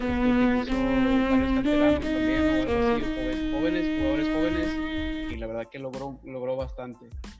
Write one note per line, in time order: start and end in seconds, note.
0.00 0.66 B3
0.67 1.64 C4
1.64 1.98 D4
2.02 2.66 D#4
2.66 3.00 A#3
3.01 5.34 D#4